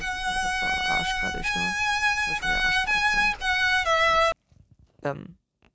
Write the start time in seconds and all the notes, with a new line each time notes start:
0.00 F#5
1.43 G#5
2.42 F#5
2.86 G#5
3.41 F#5
3.85 E5